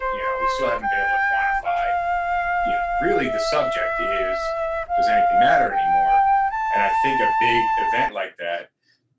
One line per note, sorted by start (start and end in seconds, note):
0.00 0.80 C5
0.81 1.62 G5
1.64 3.23 F5
3.23 4.85 E5
4.87 5.68 F5
5.69 6.50 G5
6.50 8.09 A5